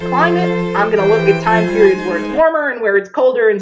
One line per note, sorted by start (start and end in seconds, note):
0.00 0.97 F3
0.00 0.95 F4
0.00 0.96 A4
0.00 0.94 C5
0.94 1.46 E3
0.94 1.44 G4
0.94 2.40 C5
0.94 1.42 G5
1.42 1.68 F3
1.42 1.94 F4
1.42 2.39 G#5
1.68 1.92 G3
1.92 2.40 G#3
1.92 2.40 D#4